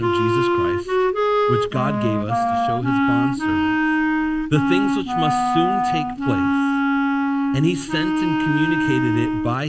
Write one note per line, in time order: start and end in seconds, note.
0.00 0.84 F4
0.85 1.12 F#4
1.12 1.68 G#4
1.70 2.26 G#3
2.27 2.81 A#3
2.81 3.36 C#4
3.36 4.48 D#4
4.49 5.04 C#4
5.04 6.16 B3
6.17 7.85 C#4
7.87 9.54 D#4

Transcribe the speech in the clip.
of Jesus Christ, which God gave us to show his bondservants the things which must soon take place. And he sent and communicated it by